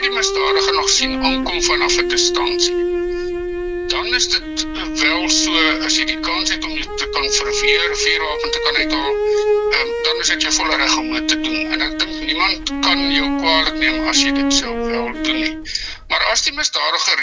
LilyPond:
\new Staff \with { instrumentName = "viola" } { \time 4/4 \tempo 4 = 123 g'2 c'4 f'4~ | f'1~ | f'4 dis'2.~ | dis'2 gis'2~ |
gis'4 ais'4 dis'8 gis'4. | ais'4 dis'2.~ | dis'2 cis'2 | dis'4 cis'4 ais4 dis'4 | }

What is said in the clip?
die misdadiger nog sien aankom vanaf 'n distansie, dan is dit wel so as jy die kans het om jy te kan verweer, vuurwapen te kan uithaal, um, dan is dit jou volle reg om dit te doen. En ek dink niemand kan jou kwaadlik neem as jy dit sou wel doen nie. Maar as die misdadiger